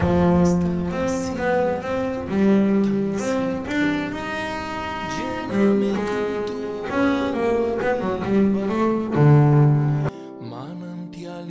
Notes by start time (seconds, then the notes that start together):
0.00 F3
0.91 C4
1.37 B3
1.82 C4
2.28 G3
3.19 C4
3.67 D4
4.11 D#4
5.49 G3
5.95 G#3
6.89 C#4
7.33 A#3
7.81 B3
8.00 F#3
8.24 G3
8.68 A3
9.15 D3